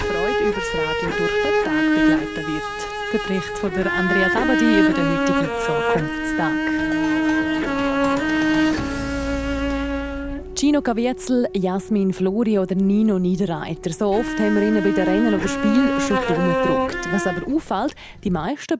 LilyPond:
\new Staff \with { instrumentName = "cello" } { \time 4/4 \tempo 4 = 110 gis'4 ais'4 gis'4 dis'4 | gis'2~ gis'8. fis'16 f'4 | dis'4 cis'4 ais4 dis'4~ | dis'2 cis'4 dis'4 |
cis'2. fis'4~ | fis'1~ | fis'2 dis'2~ | dis'16 cis'4~ cis'16 c'16 ais16 c'4 f'4 | }